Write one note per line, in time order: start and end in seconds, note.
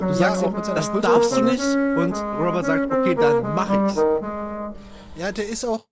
0.00 0.51 F#3
0.51 1.04 G#3
1.04 1.30 A#3
1.30 1.56 C4
1.56 2.09 C#4
2.09 2.60 G#3
2.60 2.87 C#4
2.89 3.15 C4
3.15 3.42 A#3
3.42 3.67 G#3
3.67 3.93 G3
3.94 4.20 D#3
4.20 4.73 G#3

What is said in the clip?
ja, sagst auch ihm, mit seiner das darfst du nicht und Robert sagt, okay, dann mach ich's. Ja, der ist auch,